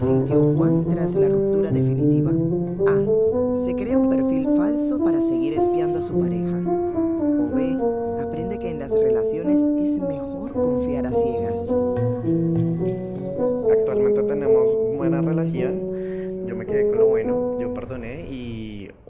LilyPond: \new Staff \with { instrumentName = "tuba" } { \time 4/4 \tempo 4 = 108 c8 d8 e8 f8 g4 c8 d8 | e8 f8 g8 a8 b4 c'4 | d'4 e'4 f'4 f4 | f'8 e'8 d'8 c'8 ais2 |
a4 d'4 cis'4 b4 | ais4 b4 e4 fis4 | b8 a8 gis4 a4 e4 | fis2 gis8 a8 b4 | }